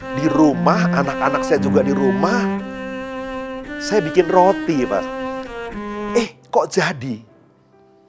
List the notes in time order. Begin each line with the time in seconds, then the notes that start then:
0.01 C4
0.52 F3
1.04 C4
1.55 G2
1.81 G3
2.59 C4
3.67 D4
4.18 D#4
4.71 C4
5.46 A#3
5.73 G#3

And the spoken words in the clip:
di rumah, anak-anak saya juga di rumah, saya bikin roti pak. Eh kok jadi?